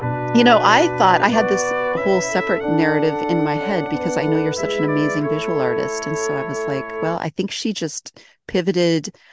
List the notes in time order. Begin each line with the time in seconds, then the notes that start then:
0.00 B2 D4 F#4 B4
1.31 B3 F#4 B4 D5
1.95 C#4 E4 E5
2.29 A4
2.60 D4 F#5
3.59 C#4
3.93 B3 B4
4.24 A3
4.55 G#3 E4 E5
4.87 D5
5.22 A3 A4 C#5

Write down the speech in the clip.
You know, I thought I had this whole separate narrative in my head because I know you're such an amazing visual artist. And so I was like, well, I think she just pivoted